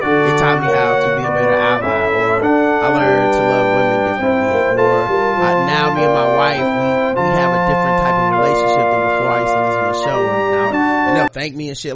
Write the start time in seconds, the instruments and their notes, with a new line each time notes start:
0.00 tuba D3, trombone F#4, horn A4, trumpet D5
0.61 tuba A#3, horn C#5, trumpet F#5
1.22 tuba B3, horn B4, trumpet D5
1.81 tuba C#4, trombone E4, horn A4, trumpet E5
2.40 tuba D4, trombone D4, trumpet F#5
2.99 tuba G3, horn B4, trumpet G5
4.16 tuba C4, trombone E4, horn C5
4.51 tuba A#3
4.75 tuba A3, trombone F4, trumpet A5
5.07 tuba G3, horn A#4
5.36 tuba F3, horn C5
5.68 horn A4
5.95 tuba A#3, horn D5, trumpet G5
6.56 tuba C4, trombone E4, horn C5
7.14 tuba F3, trombone F4, trumpet A5
8.31 tuba A#3, horn D5, trumpet F5
10.02 trumpet A#5
10.11 tuba G3, trombone G4
10.70 tuba D4, trombone F#4, trumpet A5
11.04 horn C5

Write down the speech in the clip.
it taught me how to be a better ally or i learned to love women differently or I, now me and my wife we we have a different type of relationship than before. I used to listen to your show and now and they'll thank me and shit